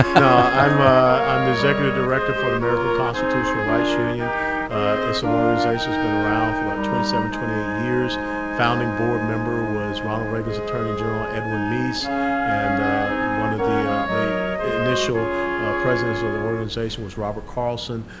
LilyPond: <<
  \new Staff \with { instrumentName = "flute" } { \time 4/4 \tempo 4 = 115 cis''4 dis''4 f''4 dis''4~ | dis''4 cis''4 c''4 ais'4~ | ais'4 dis''4 f''4 g''4~ | g''4 ais''4 gis''2~ |
gis''1 | dis''4 gis''2 f''4~ | f''8 fis''8 gis''4 fis''8 f''8 dis''4~ | dis''4 cis''2. | }
  \new Staff \with { instrumentName = "oboe" } { \time 4/4 gis'2 cis''2 | c''4 ais'4 gis'2 | g'4 c''4 ais'2~ | ais'2 c''2~ |
c''1~ | c''2. gis'4~ | gis'2 cis''2 | c''4 gis'2. | }
  \new Staff \with { instrumentName = "clarinet" } { \time 4/4 f'4 dis'4 ais'2 | gis'8 g'8 f'4 dis'4 f'4 | dis'4 gis'4 f'4 dis'4~ | dis'1~ |
dis'1 | gis'2 dis'4 cis'4~ | cis'4 dis'4 cis'4 ais'4 | gis'8 fis'8 f'2. | }
  \new Staff \with { instrumentName = "bassoon" } { \time 4/4 cis'4 c'4 ais8 gis8 g4 | gis4 ais4 c'4 d'4 | dis'4 c'4 d'4 dis'4~ | dis'4 g4 gis2~ |
gis1~ | gis2. cis4 | cis'4 c'4 ais8 gis8 fis4 | gis4 cis2. | }
>>